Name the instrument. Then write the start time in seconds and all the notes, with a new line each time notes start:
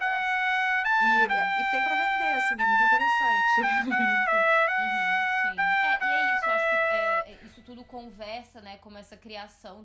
trumpet
0.00 F#5
0.84 A5
1.29 G5
2.58 A5
2.99 A#5
3.62 G5
3.90 F#5
4.27 E5
4.67 F#5
5.56 G5
6.00 F#5
6.41 E5